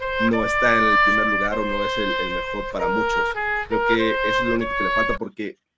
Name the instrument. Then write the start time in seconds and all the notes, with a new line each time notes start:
oboe
0.00 C5
0.32 D5
1.50 C5
2.78 A#4
3.34 G#4
3.70 A#4
3.97 C5
4.59 C#5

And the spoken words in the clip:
no está en el primer lugar o no es el, mejor para muchos. Creo que eso es lo único que le falta porque